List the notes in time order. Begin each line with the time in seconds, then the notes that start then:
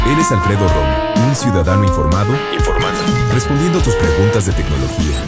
0.00 F4
0.55 D#4
1.38 C#4
1.65 C4
2.20 G#4
3.84 A#4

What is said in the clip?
Él es Alfredo Romo, un ciudadano informado, informando, respondiendo a tus preguntas de tecnología.